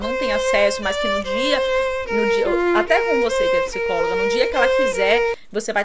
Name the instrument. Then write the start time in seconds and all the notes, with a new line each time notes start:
violin
0.01 C5
0.82 D5
1.24 C5
2.06 A#4
2.45 F4
2.87 A#4
3.27 C5
3.72 A#4
4.52 C5
4.93 A#4